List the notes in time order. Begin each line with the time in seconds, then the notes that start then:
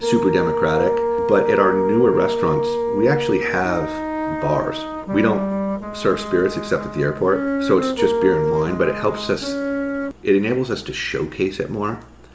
0.00 A#3
3.63 D#4
5.06 G3
5.80 G#3
7.24 C#4
7.77 C4
7.96 A#3
8.66 G#3
9.40 C#4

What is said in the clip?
super democratic. But at our newer restaurants, we actually have bars. We don't serve spirits except at the airport, so it's just beer and wine. But it helps us. It enables us to showcase it more,